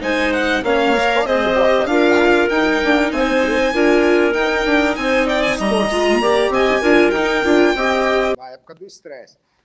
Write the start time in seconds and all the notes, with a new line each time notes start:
0.00 G#3 D#4 C5 G#5
0.32 F#5
0.62 A#3 C#4 C#5 F5
0.95 A#4
1.25 C4 G#4 C5 D#5
1.55 G4
1.85 D4 F4 A#4 F5
2.49 D#4 G5
2.83 D4
3.11 C4 C5 G#5
3.73 D4 F4 A#4
4.31 D#4 G5
4.65 D4
4.95 C4 C5 G#5
5.25 D5 G5
5.42 G#5
5.57 G3 D#5 A#5
5.90 G#3 F4
6.20 A#3 G4 D5
6.49 C4 D#5 G#5
6.80 D4 F4 A#4
7.10 D#4 G5
7.16 D#4
7.44 D4 F4
7.75 C4 G4 D#5